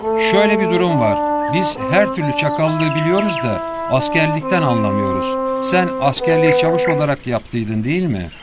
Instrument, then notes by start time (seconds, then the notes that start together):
trombone
0.00 A3
0.86 D4
1.76 C4
2.17 D4
2.66 E4
3.96 D4
4.40 C4
6.17 B3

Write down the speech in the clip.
Şöyle bir durum var. Biz her türlü çakallığı biliyoruz da askerlikten anlamıyoruz. Sen askerliği çavuş olarak yaptıydın değil mi?